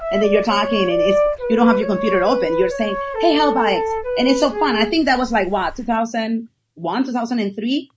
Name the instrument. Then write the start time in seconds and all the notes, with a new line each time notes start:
flute
0.00 E5
0.22 D5
0.47 C#5
0.90 D5
1.38 B4
1.81 C#5
2.25 B4
2.70 C#5
3.14 A4
4.03 B4
4.51 G#4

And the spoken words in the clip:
And then you're talking and it's, you don't have your computer open. You're saying, hey, how about X? And it's so fun. I think that was like what, 2000, one, 2003?